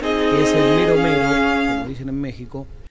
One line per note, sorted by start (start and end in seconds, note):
0.00 0.89 C4
0.00 0.91 D#4
0.00 1.83 G#4
0.00 0.94 D#5
0.89 1.80 C#4
0.89 1.85 C#4
0.96 1.87 F5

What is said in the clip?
que es el mero mero, como dicen en México,